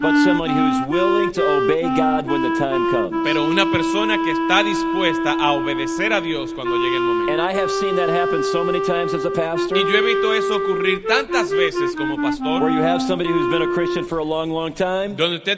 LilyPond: \new Staff \with { instrumentName = "clarinet" } { \time 4/4 \tempo 4 = 136 d'4 c'4 f'4 g'4 | c'4 e'4 f'4 e'4~ | e'1~ | e'2. f'4~ |
f'4 g'2.~ | g'4. f'8 g'2~ | g'4 a'8 f'8 g'8 f'8 dis'8 d'8 | c'2 f'2 | }